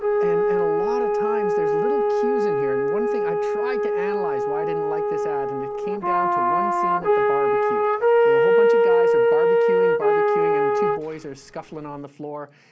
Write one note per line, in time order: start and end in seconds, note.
0.00 6.00 G#4
6.01 7.01 F4
7.04 8.00 G#4
8.00 10.00 A#4
10.00 11.00 G#4